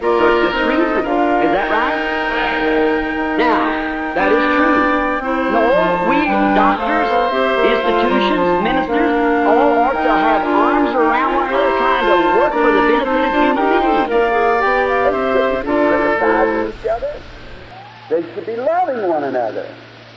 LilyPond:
<<
  \new Staff \with { instrumentName = "flute" } { \time 4/4 \tempo 4 = 115 d''4 dis''4 f''4 g''4~ | g''2~ g''8 f''8 g''4~ | g''2. a''4 | g''4 f''4 e''4 f''8 ais''8 |
a''8 g''8 f''2 g''4 | gis''4 g''8 gis''8 ais''4 a''4 | ais''4 a''4 g''4 f''4 | g''8 f''8 e''4 d''4 c''4 | }
  \new Staff \with { instrumentName = "oboe" } { \time 4/4 ais'4. a'8 ais'2~ | ais'1 | d''2 c''2 | b'4 c''2.~ |
c''4. ais'2~ ais'8~ | ais'2 c''2 | d''4 c''4 ais'8 c''8 d''4~ | d''4 c''4 a'2 | }
  \new Staff \with { instrumentName = "clarinet" } { \time 4/4 f'4 dis'4 f'4 dis'4~ | dis'1 | d'2 e'4 f'8 e'8 | d'4 a'4 g'4 f'4~ |
f'8 dis'8 d'2 dis'4 | f'4 dis'8 f'8 g'4 f'4 | d'4 dis'8 f'8 g'8 a'8 ais'8 gis'8 | g'2 f'4 e'4 | }
  \new Staff \with { instrumentName = "bassoon" } { \time 4/4 ais4 c'4 d'4 dis'4~ | dis'4 dis4 dis'2 | b2 c'4 f4 | g4 a8 b8 c'8 ais8 a8 g8 |
f4 ais2 dis'4 | d'4 dis'4 e'4 f'4 | ais4 c'8 d'8 dis'4 ais4 | b4 c'4 d'4 a4 | }
>>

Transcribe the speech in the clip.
So it's just reasonable. Is that right? Now, that is true. No, we doctors, institutions, ministers, all ought to have arms around one another trying to work for the benefit of human beings. They shouldn't be criticizing each other. They should be loving one another